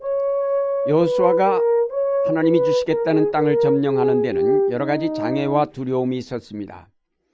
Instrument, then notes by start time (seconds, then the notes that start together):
horn
0.00 C#5
0.96 B4
1.44 A#4
1.89 C#5
2.39 B4
2.88 A#4
3.08 G#4
3.35 A#4
3.81 G#4
4.29 G4
4.74 D#4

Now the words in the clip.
여호수아가 하나님이 주시겠다는 땅을 점령하는 데는 여러 가지 장애와 두려움이 있었습니다.